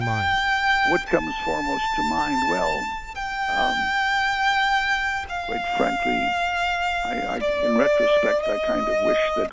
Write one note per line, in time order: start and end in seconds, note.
0.00 1.05 G5
1.06 3.14 A5
3.14 5.25 G5
5.29 7.39 F5
7.40 8.42 D5
8.42 9.47 D#5